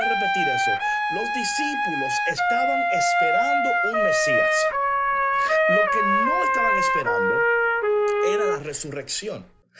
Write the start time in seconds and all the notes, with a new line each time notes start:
0.00 G5
0.79 G#5
2.37 F5
3.92 D#5
4.71 C#5
5.48 D#5
5.87 C#5
6.24 C5
7.05 A#4
7.82 G#4